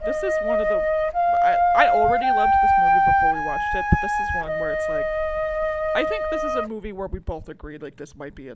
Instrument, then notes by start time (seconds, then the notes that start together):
flute
0.00 D#5
1.12 F5
2.21 G5
3.32 G#5
4.44 D#5